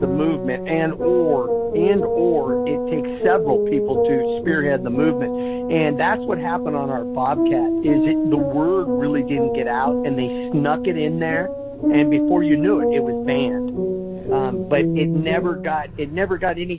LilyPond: \new Staff \with { instrumentName = "tuba" } { \time 4/4 \tempo 4 = 122 fis2 b4 ais8 gis8 | ais4 b4. a8 gis4 | ais4 fis4 b2~ | b2. e'4 |
dis'4 cis'4 b4 ais4 | b2. cis'4 | d'2 ais4 b4 | fis4 g8 fis8 e4 fis4 | }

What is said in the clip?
the movement and or and or it takes several people to spearhead the movement and that's what happened on our bobcat is it the word really didn't get out and they snuck it in there and before you knew it it was banned Yeah. um, but it never got it never got any